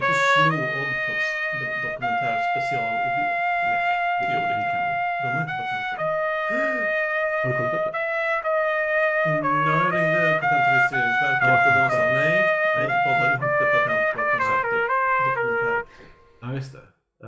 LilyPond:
\new Staff \with { instrumentName = "trumpet" } { \time 4/4 \tempo 4 = 121 cis''4 dis''2. | f''1~ | f''2. fis''4 | dis''1 |
e''4 dis''2 cis''4 | dis''4 f''4 fis''4 f''4 | dis''2 f''4 d''4 | dis''8 d''8 c''8 ais'8 c''4 ais'4 | }